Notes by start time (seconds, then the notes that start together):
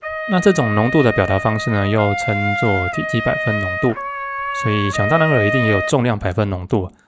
0.02 D#5
1.98 F5
2.92 D#5
3.95 C#5
4.92 D#5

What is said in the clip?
那这种浓度的表达方式呢，又称作体积百分浓度。所以想当然了，一定也有重量百分浓度。